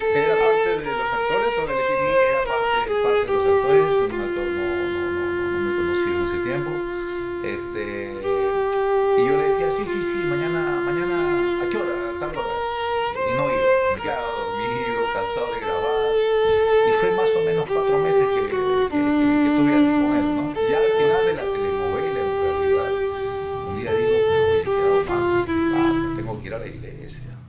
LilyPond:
\new Staff \with { instrumentName = "violin" } { \time 4/4 \tempo 4 = 73 a'4 ais'4 c''4 ais'8 gis'8 | g'4 f'2.~ | f'2 g'2 | f'2. ais'4 |
c''4 ais'2 a'4~ | a'4. g'4 fis'8 d'4~ | d'4 a'4 g'2~ | g'4 a'4 g'8 f'8 e'4 | }